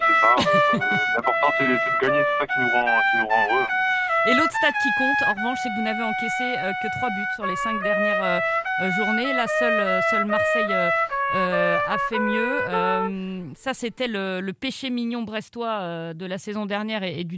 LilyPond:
\new Staff \with { instrumentName = "trumpet" } { \time 4/4 \tempo 4 = 146 e''4 d''4 fis''4 e''4~ | e''4 d''4 fis''4 g''4 | a''8 g''8 fis''4 e''4 a''8 gis''8~ | gis''4 fis''2.~ |
fis''2 cis''4 dis''4 | e''4 fis''4. e''8 dis''4 | e''4 dis''4 e''4 cis''4 | d''4 cis''8 b'4. a'4 | }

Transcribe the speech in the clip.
C'est ça. euh, L'important, c'est de gagner. C'est ça qui nous rend qui nous rend heureux. Et l'autre stat qui compte, en revanche, c'est que vous n'avez encaissé euh, que trois buts sur les cinq dernières euh, journées. La seule, seule Marseille a fait mieux. Euh, ça, c'était le, le péché mignon brestois euh, de la saison dernière et, du